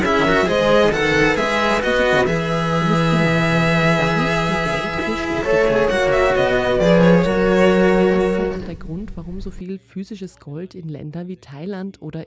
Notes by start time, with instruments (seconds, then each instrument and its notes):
0.00 cello C#4 E4, horn G#4, violin E5
0.24 cello F#4, horn A#4
0.45 cello G#3 G#4, horn C5, violin D#5
0.91 cello D#3 A4, horn B4, violin F#5
1.35 cello G#3 G#4, violin E5
1.80 cello B3 F#4, violin D#5
2.26 cello E3 G#4, violin E5
5.00 cello E4
5.42 cello A3 A4, horn C#5
5.67 cello G#4
5.87 cello A#3 F#4, violin F#5
6.11 violin E5
6.35 cello B3, violin D#5
6.56 horn B4
6.79 cello F3 G#4, violin D5
7.01 violin C#5
7.24 cello F#3 F#4, horn A#4